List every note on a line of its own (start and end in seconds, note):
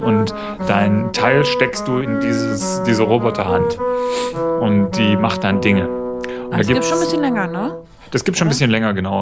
0.00 0.26 A3
0.26 0.55 G#3
0.58 1.13 F#3
1.13 1.71 B3
1.73 2.01 G#3
2.01 2.59 C#4
2.59 3.16 F#3
3.16 3.45 G#3
3.45 3.74 A#3
3.76 4.32 B3
4.32 4.89 E3
4.90 5.47 F#3
5.47 6.62 B2
6.65 7.80 E3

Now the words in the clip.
Und dein Teil steckst du in dieses, diese Roboterhand. Und die macht dann Dinge. Und da Das gibt gibt's- schon ein bisschen länger, ne? das gibt schon ein bisschen länger, genau.